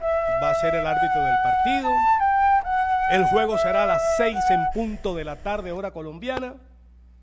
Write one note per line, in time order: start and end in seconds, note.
0.00 0.84 E5
0.84 1.80 F#5
1.83 2.19 A5
2.19 2.62 G5
2.63 3.48 F#5
3.49 4.32 E5
4.32 4.74 F#5